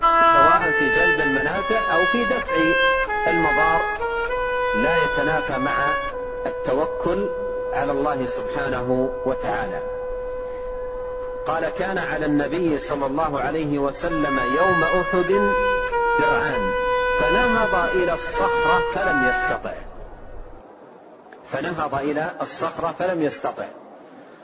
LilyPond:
\new Staff \with { instrumentName = "oboe" } { \time 4/4 \tempo 4 = 98 e'4 a'4. cis''4. | c''4 gis'4. ais'8 b'4~ | b'4 cis''4 b'2~ | b'1~ |
b'1~ | b'2. cis''4~ | cis''4 b'4 ais'4 b'4~ | b'2 ais'4 fis'4 | }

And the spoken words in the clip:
سواء في جلب المنافع أو في دفع المضار لا يتنافى مع التوكل على الله سبحانه وتعالى. قال كان على النبي صلى الله عليه وسلم يوم أحد درعان فنهض إلى الصخرة فلم يستطع. فنهض إلى الصخرة فلم يستطع.